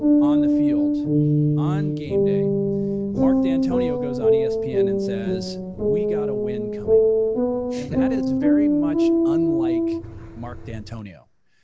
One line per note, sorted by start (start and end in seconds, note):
0.00 1.04 D4
1.04 2.09 D3
2.09 3.14 G3
3.16 3.69 C4
3.69 4.20 B3
4.20 4.72 A3
4.72 5.24 G3
5.24 5.77 F#3
5.78 6.84 G#3
6.86 7.34 A3
7.34 7.87 B3
7.94 8.41 C4
8.41 8.93 D4
8.93 9.98 E4